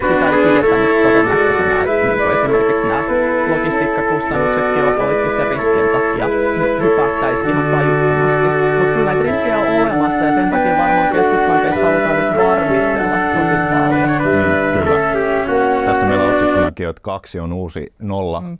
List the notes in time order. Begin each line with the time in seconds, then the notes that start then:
0.00 B3 D4 F#4 B4
0.31 G#4
0.60 A3 E4 A4 C#5
1.23 G#3 F#4 D5
1.55 F#3
1.84 G#3 E4 B4 E5
2.18 D5
2.45 A3 C#5
2.52 A4
3.07 B3 B4
3.70 C#4 A4
4.32 B3 F#4 D5
4.94 G#3 E4 B4
5.55 A3 A4 C#5
6.19 G#3 B4
6.79 A3 A4 C#5
7.42 D3 F#4 D5
9.25 C#4 E4 E5
9.88 D4 F#5
10.50 B3 B4 G5
11.11 A3 F#4 F#5
11.71 G3 B4 E5
12.32 A3
12.38 C#4 A4
12.68 G3
12.97 F#3 D4 F#5
13.33 E3
13.62 D3
13.91 B4
14.07 C#5
14.19 G3 B4 E5
14.83 A3 C#4 A4
15.15 G4
15.47 A#3 F#4 F#5
16.07 B3 D4 D5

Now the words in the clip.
sitä ei pidetä nyt todennäköisenä, että niin kuin esimerkiksi nämä logistiikkakustannukset geopoliittisten riskien takia no, hypähtäisi ihan tajuttomasti. Mutta kyllä näitä riskejä on olemassa ja sen takia varmaan keskuspankeissa halutaan nyt varmistella tosi paljon. Mm, kyllä tässä meillä otsikkonakin, että kaksi on uusi nolla mm.